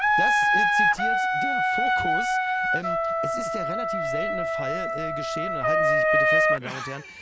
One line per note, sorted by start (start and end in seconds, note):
0.00 0.94 G#5
0.98 2.83 F#5
2.83 5.62 E5
5.62 6.56 D#5